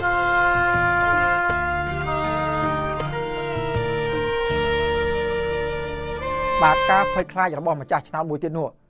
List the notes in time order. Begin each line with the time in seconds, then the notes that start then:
0.00 F4
2.04 D#4
3.12 A#4
6.20 C5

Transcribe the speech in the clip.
បាទការភ័យខ្លាចរបស់ម្ចាស់ឆ្នោតមួយទៀតនោះ